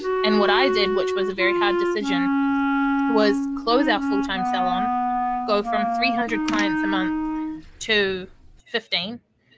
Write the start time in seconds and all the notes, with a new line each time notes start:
0.00 F#4
1.37 F4
1.98 C#4
3.65 D#4
3.94 C#4
4.32 B3
5.61 A#3
6.27 D#4